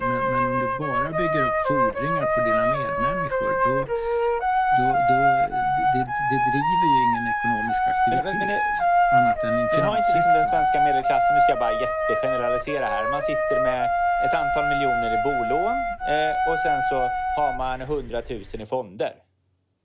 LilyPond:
\new Staff \with { instrumentName = "flute" } { \time 4/4 \tempo 4 = 109 c''4. cis''8 dis''4 c''8 cis''8 | dis''4 cis''4 c''4 ais'4 | fis''4 f''4 fis''4 gis''4 | ais''4 gis''4 fis''4 gis''4 |
f''4 dis''4 f''4 fis''4 | f''4 dis''2 cis''4 | dis''4 f''2.~ | f''4 fis''2. | }